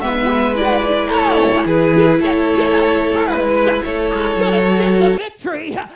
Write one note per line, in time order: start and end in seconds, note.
0.00 1.09 G#3
0.00 0.54 B3
0.00 1.09 B4
0.00 0.55 E5
0.54 4.64 E4
0.54 1.11 D5
1.09 1.64 A3
1.09 1.63 A4
1.09 1.66 C#5
1.65 2.20 E3
1.65 2.19 G#4
1.65 2.21 B4
2.19 3.26 A3
2.19 3.28 A4
2.19 3.27 C#5
3.26 3.81 G#3
3.26 3.82 B4
3.26 3.84 B4
3.84 4.11 A3
3.84 5.18 A4
3.84 5.18 C#5
4.13 4.35 G#3
4.35 5.17 F#3
4.66 5.18 F#4